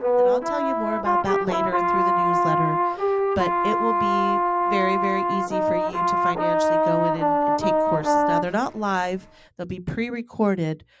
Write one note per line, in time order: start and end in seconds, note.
0.00 0.41 B3
0.41 1.04 E4
1.04 1.25 F4
1.26 1.47 G4
1.52 1.72 E4
1.72 2.97 F4
2.97 3.39 G4
3.39 5.50 F4
5.50 5.92 D#4
5.93 6.35 F4
6.37 7.19 D#4
7.19 7.60 D4
7.60 8.03 D#4
8.03 8.46 D4